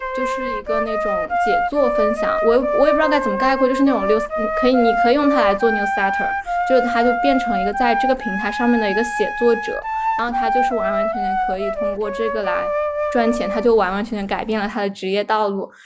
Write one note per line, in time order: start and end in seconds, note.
0.00 0.63 C5
0.66 0.85 D5
0.85 1.28 D#5
1.28 1.71 F5
1.73 2.15 D5
2.15 2.58 D#5
2.61 3.01 D5
3.01 3.85 C5
3.85 4.28 D5
4.29 4.71 D#5
4.72 5.15 F5
5.15 5.58 D5
5.58 6.44 G5
6.45 7.72 F5
7.72 8.15 G5
8.18 9.82 G#5
9.82 10.25 A5
10.31 10.70 G5
10.70 11.12 E5
11.12 11.55 F#5
11.57 11.75 E5
11.75 11.96 D5
12.02 12.42 C#5
12.42 13.71 D5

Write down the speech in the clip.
就是一个那种写作分享，我我也不知道该怎么概括，就是那种六，可以你可以用它来做 newsletter，就是它就变成一个在这个平台上面的一个写作者，然后他就是完完全全可以通过这个来 赚钱，他就完完全全改变了他的职业道路，